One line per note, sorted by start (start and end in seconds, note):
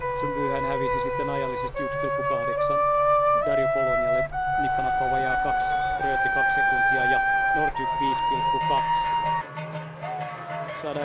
0.00 1.70 B4
1.74 2.57 C#5
2.57 3.41 D5
3.41 4.27 E5
4.31 5.99 F#5
5.99 7.70 G5
7.73 9.41 A#5